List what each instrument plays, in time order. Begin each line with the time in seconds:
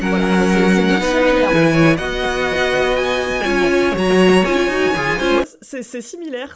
0.00 cello F#3, viola C#4, violin A#4 F#5
0.99 cello B3, viola D#4, violin B4
1.46 cello E3, viola E4, violin G#5
1.72 violin C#5
1.96 cello B3, viola F#4, violin D#5 F#5
2.95 violin G#5
3.43 cello C#4, viola F4, violin C#5
3.94 cello F#3, viola F#4, violin A#5
4.44 cello C#4, viola F4, violin G#5
4.67 cello D#4, viola F#4
4.94 cello F4, viola G#4
5.17 cello C#4, viola F4, violin C5